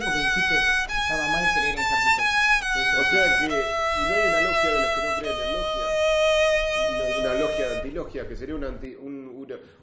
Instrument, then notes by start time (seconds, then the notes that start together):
violin
0.00 F#5
0.89 G#5
1.76 A5
2.19 G#5
2.61 F#5
3.49 E5
5.23 D#5